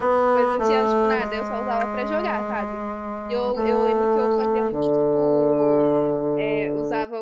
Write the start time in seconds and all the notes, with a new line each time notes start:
0.00 B3
0.58 A3
1.18 G#3
3.55 A3
4.71 D3